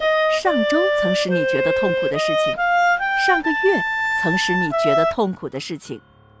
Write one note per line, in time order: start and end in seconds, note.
0.00 0.42 D#5
0.44 1.28 D5
1.28 2.13 C5
2.13 2.56 D#5
2.56 2.98 F5
2.98 3.41 G5
3.42 4.70 A5
4.70 5.13 E5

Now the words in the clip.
上周曾使你觉得痛苦的事情，上个月曾使你觉得痛苦的事情，